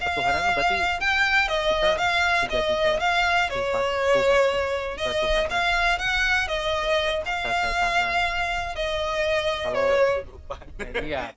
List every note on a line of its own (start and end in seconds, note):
0.00 1.00 F5
1.00 1.48 G5
1.48 1.97 D#5
1.97 2.47 F5
2.50 3.00 D#5
3.00 3.49 F5
3.49 4.97 C#5
4.97 5.47 D#5
5.50 5.98 F5
5.98 6.47 F#5
6.47 7.22 D#5
7.25 8.75 F5
8.75 9.73 D#5
9.73 10.23 C#5